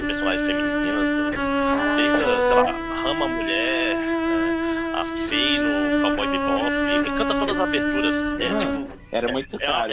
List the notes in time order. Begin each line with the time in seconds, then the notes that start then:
0.00 D4
1.35 C#4
1.78 D4
2.23 B3
2.65 E4
5.30 D4
6.18 C#4
6.60 D4
7.04 C#4
7.51 D4
8.41 C#4